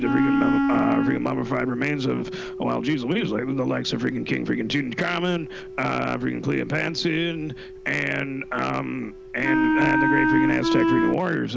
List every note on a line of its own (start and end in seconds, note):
0.00 1.18 C#4
1.18 9.41 F#4
9.42 10.59 D#4
10.59 11.14 E4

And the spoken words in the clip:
the freaking mum, uh, freaking mummified remains of well, geez Louise, like the likes of freaking King freaking Tutankhamun, uh, freaking Cleopatra and um, and and the great freaking Aztec freaking warriors